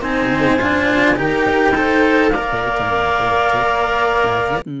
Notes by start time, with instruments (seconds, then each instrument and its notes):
0.00 cello C4 D#4, viola C5, clarinet G#5
0.57 cello D4 F4
1.15 cello D#4 G4, viola A#4, clarinet G5
1.74 cello A4, viola C5
2.29 cello A#3, viola D5, clarinet F5
2.35 cello A#4